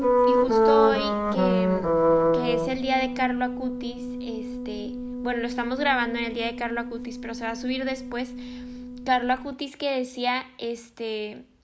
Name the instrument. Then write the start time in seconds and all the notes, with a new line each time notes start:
bassoon
0.00 B3
0.48 A3
0.91 G#3
1.35 F#3
1.82 E3
2.68 B3